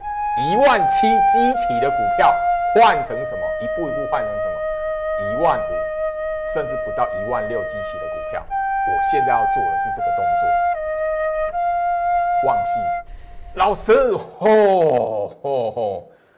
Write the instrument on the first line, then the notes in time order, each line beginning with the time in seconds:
flute
0.00 G#5
0.77 G5
1.53 F5
3.05 D#5
8.49 G5
9.98 F5
10.74 D#5
11.51 F5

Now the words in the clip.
一万七基起的股票换成什么？一步一步换成什么？一万五。甚至不到一万六基起的股票，我现在要做的是这个动作。旺系老师，吼吼吼，